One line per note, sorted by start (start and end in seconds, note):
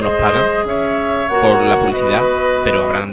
0.00 0.64 G#3
0.00 1.26 G#4
0.00 0.63 C5
0.00 0.65 D#5
0.64 1.27 C#4
0.64 1.92 C#5
0.64 1.28 E5
1.28 1.92 A#3
1.28 3.01 F#4
1.28 1.91 F#5
1.91 3.01 B3
1.91 3.01 B4
1.91 3.01 D#5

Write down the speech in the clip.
nos pagan por la publicidad, pero habrán